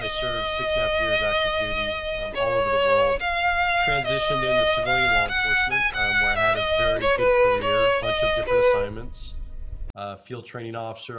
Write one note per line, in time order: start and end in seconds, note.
0.00 2.32 D#5
2.34 3.19 C#5
3.19 4.04 F5
4.04 4.85 D#5
4.85 5.27 F5
5.28 5.70 F#5
5.70 5.91 G#5
5.93 6.35 F#5
6.35 6.55 E5
6.55 6.97 D#5
7.01 7.18 C#5
7.18 7.60 B4
7.62 8.02 C#5
8.02 8.44 D#5
8.46 8.88 B4